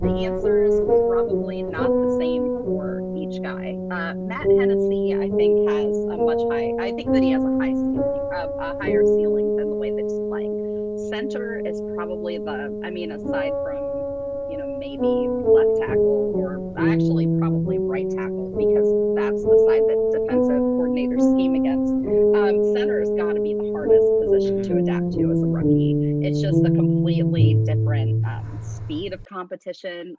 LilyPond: \new Staff \with { instrumentName = "tuba" } { \time 4/4 \tempo 4 = 68 fis8 gis8 ais8 fis8 b4 fis4~ | fis4 g4 gis4 ais4 | c'4 cis'4 gis2~ | gis2. cis'4~ |
cis'4 b8 a8 gis8 fis8 e4 | fis4 gis4 a4 b4 | c'4 gis2 a8 g8 | f8 e8 d4 e4 a,4 | }